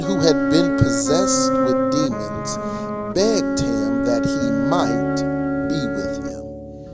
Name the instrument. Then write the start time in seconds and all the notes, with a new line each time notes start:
bassoon
0.00 C#4
1.04 C4
2.09 G#3
3.16 C#4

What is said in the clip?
who had been possessed with demons begged him that he might be with him.